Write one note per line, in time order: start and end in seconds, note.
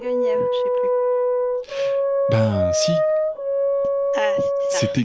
0.00 1.67 B4
1.68 2.50 C#5
2.50 3.34 D#5
3.35 4.99 C#5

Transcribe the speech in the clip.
Guenièvre, je sais plus. Ben si. Ah, c'était